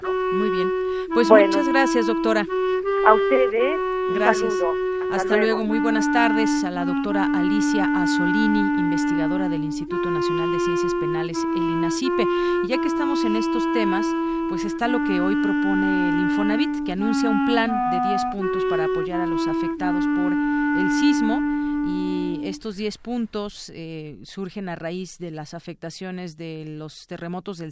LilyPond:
\new Staff \with { instrumentName = "clarinet" } { \time 4/4 \tempo 4 = 85 fis'4. e'2 fis'8 | g'4 fis'2. | d'4. cis'8 d'2~ | d'2 f'2 |
e'4 f'4 e'2~ | e'4 d'2. | cis'4 b4 fis'4 e'4 | d'1 | }